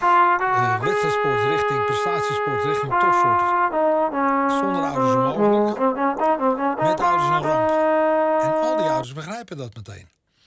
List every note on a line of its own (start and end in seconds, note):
0.01 0.39 F4
0.39 0.81 F#4
0.82 2.88 G#4
2.91 3.71 F4
3.71 4.11 D#4
4.11 4.93 C#4
4.93 5.34 C4
5.35 5.76 G#3
5.76 5.95 C4
5.95 6.16 C#4
6.19 6.38 D#4
6.38 6.56 C4
6.56 6.77 C#4
6.78 6.98 D#4
7.00 7.42 F4
7.43 9.04 D#4